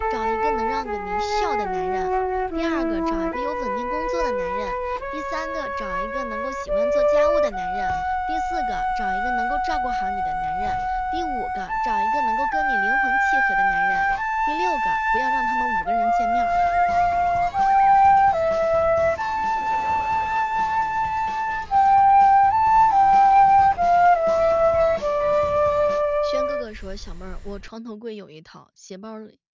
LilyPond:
\new Staff \with { instrumentName = "flute" } { \time 4/4 \tempo 4 = 72 a'4 gis'4 fis'4 e'4 | b'2 cis''2 | d''4 fis''2.~ | fis''2 a''4 g''4~ |
g''4 a''2 f''4~ | f''4 g''4 e''4 a''4~ | a''2 g''4 a''8 g''8~ | g''8 f''8 e''4 d''2 | }